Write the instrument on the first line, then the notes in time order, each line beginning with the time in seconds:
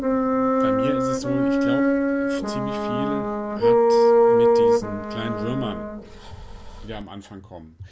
bassoon
0.00 C4
1.22 C#4
2.41 G#3
3.59 A#3
4.80 G#3